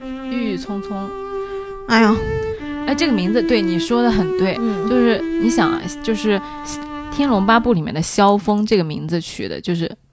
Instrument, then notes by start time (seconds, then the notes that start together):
viola
0.00 C4
0.65 G4
1.92 A4
2.59 D4
3.24 E4
3.89 F#4
4.54 G4
5.18 E4
5.80 D4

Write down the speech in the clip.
郁郁葱葱，哎呀，哎，这个名字对你说的很对，嗯，就是你想啊，就是《天龙八部》里面的萧峰这个名字取的，就是